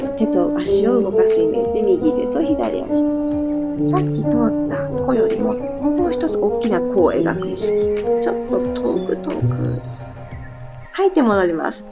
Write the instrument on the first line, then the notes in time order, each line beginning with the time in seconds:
tuba
0.00 C#4
0.19 D4
0.66 G3
1.12 A3
1.53 A#3
2.01 B3
2.40 C#4
2.88 D4
3.76 D3
4.23 D4
4.69 C#4
4.91 B3
5.14 A3
5.38 B3
5.59 C#4
5.81 D4
6.04 B3
6.27 G#3
6.48 A#3
6.69 B3
7.14 E3
7.33 F#3
7.60 G#3
8.04 A#3
8.48 B3
8.92 F#3
9.41 B2